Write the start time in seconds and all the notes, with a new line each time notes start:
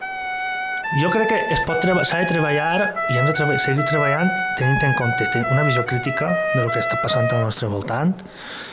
0.00 F#5
0.83 A5
1.68 F#5
2.10 G#5
2.94 E5
3.34 F#5
3.76 E5
4.18 F#5
4.60 G#5
5.01 F#5
5.43 E5
5.86 F#5
6.05 E5
6.26 D#5
6.66 E5
7.07 D#5